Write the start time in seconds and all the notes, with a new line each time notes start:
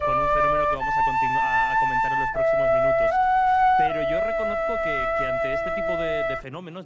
0.00 D5
0.78 A5
2.34 E5
3.11 F#5
3.88 E5